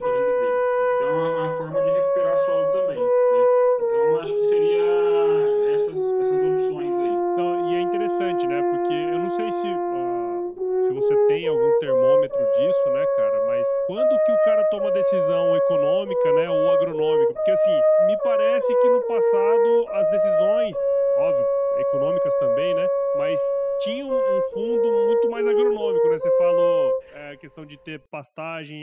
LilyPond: \new Staff \with { instrumentName = "horn" } { \time 4/4 \tempo 4 = 71 b'2 cis''4. b'8~ | b'8 ais'8 gis'2 fis'4 | f'1~ | f'8 fis'8 gis'8 ais'8 c''8 cis''4.~ |
cis''8 dis''4 cis''4. b'8 cis''8 | ais'8 dis''4 cis''8 b'8 ais'4 dis''8~ | dis''8 cis''2.~ cis''8~ | cis''8 c''8 ais'4 gis'8 ais'8 c''4 | }